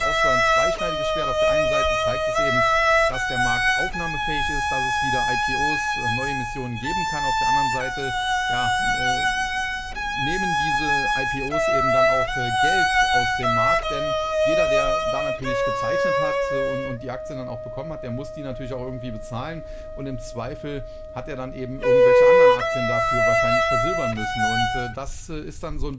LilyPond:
\new Staff \with { instrumentName = "violin" } { \time 4/4 \tempo 4 = 77 e''4 dis''2 e''4 | fis''4 gis''2.~ | gis''8. a''4~ a''16 fis''2~ | fis''8. gis''2 e''4 fis''16~ |
fis''4~ fis''16 e''8 dis''2 cis''16~ | cis''4.~ cis''16 dis''2~ dis''16~ | dis''1 | b'4 e''2 fis''4 | }